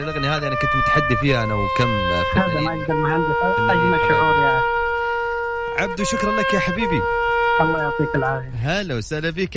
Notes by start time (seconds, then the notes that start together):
0.00 D#5
0.41 D5
1.26 C5
2.89 A#4
5.98 C5
6.78 A#4